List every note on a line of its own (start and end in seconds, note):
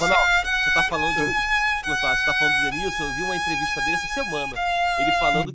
0.00 0.44 F5
0.44 0.89 F#5
0.92 1.83 G#5
1.83 2.71 F#5
2.71 4.53 G#5
4.55 5.45 F5